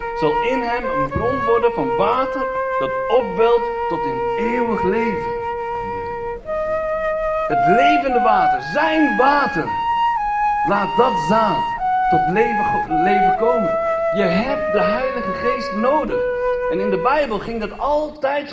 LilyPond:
\new Staff \with { instrumentName = "flute" } { \time 4/4 \tempo 4 = 112 ais'4. c''8 cis''4 ais'4 | c''2 ais'2~ | ais'1 | dis''2 f''4 fis''4 |
gis''2 ais''4 gis''4 | ais''2 fis''4 gis''4 | fis''4 e''2 dis''4 | cis''2 b'2 | }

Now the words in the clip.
zal in hem een bron worden van water dat opwelt tot in eeuwig leven. Het levende water, zijn water. Laat dat zaad tot leven, leven komen. Je hebt de Heilige Geest nodig. En in de Bijbel ging dat altijd